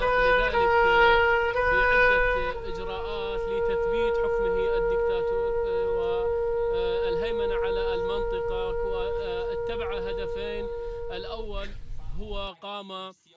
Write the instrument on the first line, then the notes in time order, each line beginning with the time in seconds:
oboe
0.00 B4
0.52 A#4
1.54 B4
2.53 A#4